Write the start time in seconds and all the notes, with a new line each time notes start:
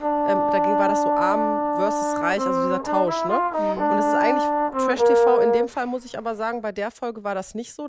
0.00 D4
2.36 C4
2.85 D4
3.07 E4
3.29 F4
3.52 D#4
3.78 D4
4.72 C4
4.97 A#3